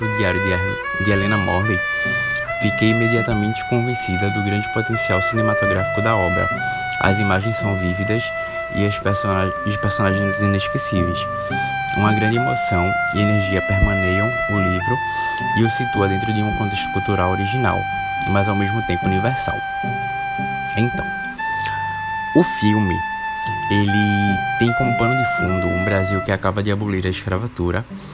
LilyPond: \new Staff \with { instrumentName = "trumpet" } { \time 4/4 \tempo 4 = 73 b'4 cis''4 d''4 e''4 | fis''2 e''8 d''8 e''4 | fis''4 e''2 d''4~ | d''2 g''4 f''4 |
e''2 a''4 g''4~ | g''1~ | g''2 a''2~ | a''4 g''4 f''4 e''4 | }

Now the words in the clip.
o diário de Helena Morley, fiquei imediatamente convencida do grande potencial cinematográfico da obra. As imagens são vívidas e os personagens inesquecíveis. Uma grande emoção e energia permaneiam o livro e o situa dentro de um contexto cultural original, mas ao mesmo tempo universal. Então, o filme ele tem como pano de fundo um Brasil que acaba de abolir a escravatura